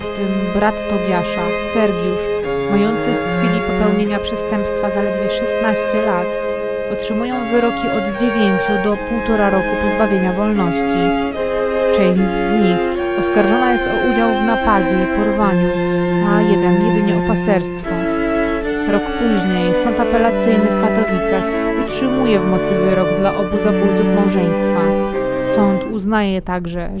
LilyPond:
<<
  \new Staff \with { instrumentName = "violin" } { \time 4/4 \tempo 4 = 74 dis''2. f''4~ | f''4 dis''2.~ | dis''4 f''4 g''4 gis''4~ | gis''4 f''4 dis''4 f''4 |
g''2. a''4~ | a''2 e''4 fis''4~ | fis''4 e''2 d''4~ | d''2 b'4 c''4 | }
  \new Staff \with { instrumentName = "violin" } { \time 4/4 c''2. cis''4~ | cis''4 c''2.~ | c''4 cis''2 c''4~ | c''4 gis'4 c''4 gis'4 |
cis''4 c''2.~ | c''2 a'2 | b'2 a'8 e'8 fis'4~ | fis'4 a'4 g'2 | }
  \new Staff \with { instrumentName = "viola" } { \time 4/4 gis'1~ | gis'1~ | gis'2 ais'4 dis'4~ | dis'4 cis'4 gis'4 f'4~ |
f'2 e'4 f'4~ | f'2 e'4 d'4~ | d'2 cis'4 a4~ | a4 d'2 dis'4 | }
  \new Staff \with { instrumentName = "cello" } { \time 4/4 gis2. cis8 dis8 | f8 fis8 gis2.~ | gis4 cis'4 ais4 gis4~ | gis4 cis'4 c'4 cis'8 c'8 |
ais4 c'2 f4~ | f2 cis'4 d'8 cis'8 | b8 a8 g4 a4 d4~ | d4 fis4 g4 c4 | }
>>